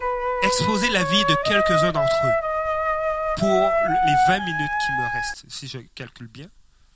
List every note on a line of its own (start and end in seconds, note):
0.00 0.95 B4
0.96 1.43 C#5
1.43 1.91 D#5
1.94 2.41 E5
2.41 3.38 D#5
3.39 3.87 E5
3.87 4.35 F#5
4.37 5.34 G#5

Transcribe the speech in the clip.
exposer la vie de quelques-uns d'entre eux pour les 20 minutes qui me restent, si je calcule bien.